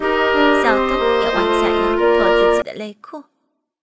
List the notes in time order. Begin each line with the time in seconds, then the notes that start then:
0.00 D#4 G4 A#4 D#5
0.33 D4
0.64 C4 C5
0.99 A#3
1.32 A3 F4
1.97 A#3 A#4 D5